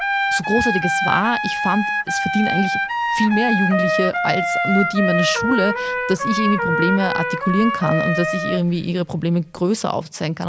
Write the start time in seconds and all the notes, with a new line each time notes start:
0.00 G5
0.43 G#5
0.81 G5
1.23 G#5
2.06 G5
2.88 A#5
3.30 G#5
3.70 D#5
4.13 F5
4.94 D#5
5.35 A#4
5.74 B4
6.18 C#5
6.58 A#4
6.98 B4
7.40 C#5
7.80 D#5